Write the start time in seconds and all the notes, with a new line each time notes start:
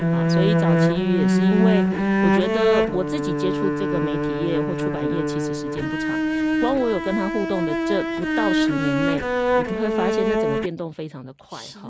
0.00 E3
0.95 F#3
1.97 G3
2.41 A3
2.87 D3
5.79 D#4
6.77 E4
8.22 D#4
8.69 C#4
9.21 B3
9.65 A3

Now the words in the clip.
好，所以找其瑜也是因为我觉得我自己接触这个媒体业或出版业其实时间不长，光我有跟他互动的这不到十年内，我就会发现那整个变动非常的快哈。